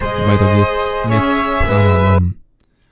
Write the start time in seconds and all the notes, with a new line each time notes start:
0.00 G#3 G#4 C5 D#5
1.08 C#4 C#5 E5
1.66 G#3 B4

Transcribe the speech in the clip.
Weiter geht's mit Pradalom.